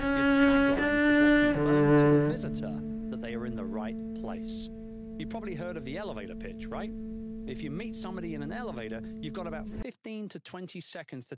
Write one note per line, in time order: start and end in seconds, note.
0.00 0.77 C#4
0.78 1.54 D4
1.54 2.31 D3
2.31 9.81 A3